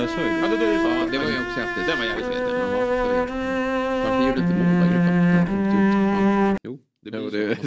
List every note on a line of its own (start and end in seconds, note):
0.00 1.08 E4
1.08 2.17 F4
2.19 3.28 B3
3.28 4.37 C4
4.37 5.46 F3
5.47 6.56 G3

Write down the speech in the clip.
Jag sa ju det. Ja, då, då är det så. Ja, det var ju också häftigt. Den var jävligt fet. När de vann Senegal. Frankrike gjorde inte mål va, i gruppen? Nej, åkte ut. Ja. Jo, det Jo, blir det- så.